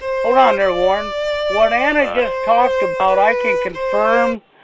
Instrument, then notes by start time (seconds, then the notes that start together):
violin
0.00 C5
0.59 D5
2.19 C5
3.07 B4
3.74 C5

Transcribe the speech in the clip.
Hold on there, Warren. What Anna Uh. just talked about, I can confirm